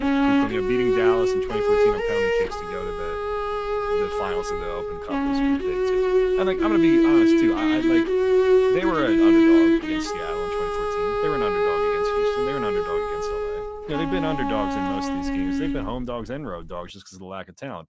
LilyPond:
\new Staff \with { instrumentName = "viola" } { \time 4/4 \tempo 4 = 121 cis'4 fis'2 gis'4 | ais'4 gis'2.~ | gis'2~ gis'16 cis'4 fis'8.~ | fis'4~ fis'16 e'2 dis'8 e'16~ |
e'16 fis'4. e'16 dis'16 e'4. dis'16~ | dis'16 gis'2.~ gis'8.~ | gis'1 | cis'1 | }